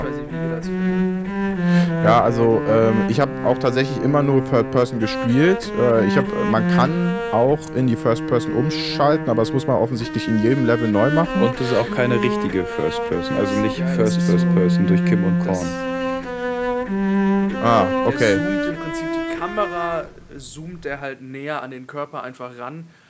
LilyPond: \new Staff \with { instrumentName = "cello" } { \time 4/4 \tempo 4 = 96 d8 e8 fis4 g8 f8 e8 c8 | d8 g8 c2. | c'8 ais8 gis8 g8 gis8 f8 ais4 | dis1 |
dis'4. d'8 c'8 ais8 gis4 | ais4 c'4 f2~ | f4 c'4 b4 g4 | c'4 d'4 e'4 f'4 | }